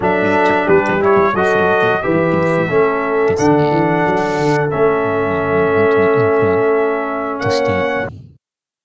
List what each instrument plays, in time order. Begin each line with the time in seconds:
0.00 tuba F#3, trombone D4, horn A4, trumpet E5
0.65 tuba G3, horn G4, trumpet B4
1.00 trombone E4, trumpet C#5
1.33 tuba F#3, trombone F#4, horn A4, trumpet D#5
2.02 tuba E3, trombone G4, horn B4, trumpet E5
2.69 tuba A3, trombone C#4, horn A4
3.37 tuba D3, trombone D4, trumpet F#5
3.71 tuba E3
4.06 tuba F#3
4.38 tuba D3
4.70 tuba A3, trombone C#4, trumpet E5
7.39 tuba A#3, horn C#5, trumpet F#5